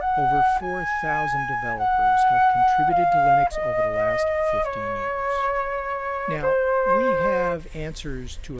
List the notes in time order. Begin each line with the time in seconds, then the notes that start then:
0.00 F#5
0.61 G#5
1.77 F#5
2.90 F5
3.51 D#5
4.64 C#5
6.42 C5